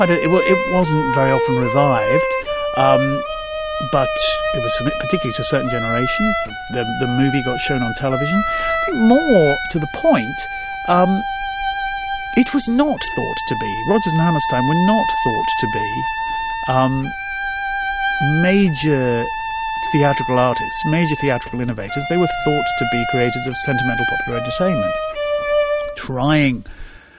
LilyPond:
\new Staff \with { instrumentName = "violin" } { \time 4/4 \tempo 4 = 74 c''4 ais'4 c''4 d''4 | dis''2. e''4 | fis''2 e''4 fis''4 | g''1 |
a''1~ | a''4 g''2 a''4~ | a''2. f''4~ | f''4 g''4 dis''4 d''4 | }